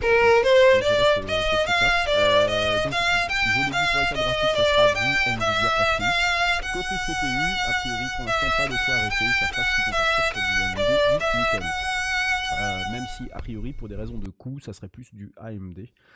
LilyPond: \new Staff \with { instrumentName = "violin" } { \time 4/4 \tempo 4 = 145 ais'4 c''4 d''4 dis''4 | f''4 d''4 dis''4 f''4 | g''4 f''4 dis''4 d''4 | g''4 e''4. f''4. |
fis''1 | e''4 fis''4 g''4 fis''4 | e''4 fis''4 d''4 e''4 | fis''1 | }